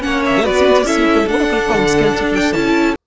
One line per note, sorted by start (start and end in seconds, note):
0.00 0.43 A#3
0.00 0.42 C#4
0.00 0.43 C#5
0.00 0.23 F#5
0.25 0.45 E5
0.42 0.82 B3
0.42 0.83 F#4
0.42 0.85 B4
0.42 0.86 D5
0.82 1.24 C#4
0.82 1.27 E4
0.82 2.96 A4
0.82 1.28 E5
1.26 1.68 D4
1.26 2.53 D4
1.26 2.33 F#5
1.73 2.13 D3
2.13 2.55 D4
2.34 2.52 G5
2.52 2.96 C#4
2.52 2.95 E4
2.52 2.94 A5